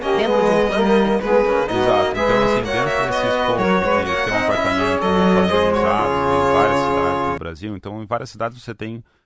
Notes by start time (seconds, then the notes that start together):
0.00 A#3 C#4 G4 D#5
0.25 G#3 B3 G#4
0.71 G3 A#3 A#4
1.21 G#3 B3 G#4 B4
1.45 A#3 C#4
1.67 B3 D#4 F#4 D#5
1.94 A#3
2.14 G#3 G#4 B4 E5
2.60 A#3 C#5 F#5
2.66 F#4
2.86 E5
3.08 B3 D#5
3.36 B4
3.57 F#3 A#4 C#5
3.83 G#3 B4
4.04 A#3 C#5 F#5
4.29 C4 D#4 D#5
4.50 E4 E5
4.56 C#4
4.76 G#4 C#5
5.00 F#3 A4 D#5
5.48 G#3 G#4 C5
5.73 F#4 C#5
5.97 C#3 F4 G#4